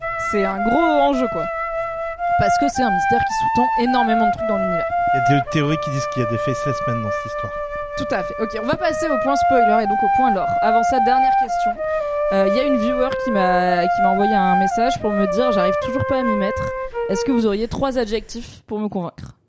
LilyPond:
\new Staff \with { instrumentName = "flute" } { \time 4/4 \tempo 4 = 110 e''4 f''4 e''2 | f''4 g''4 a''4 g''8 f''8 | e''4 f''4 d''2~ | d''1 |
dis''4 f''4 g''4 f''4 | g''4 f''8 dis''8 d''2 | c''4 f''4 g''4 f''8 dis''8 | d''4 c''2 ais'4 | }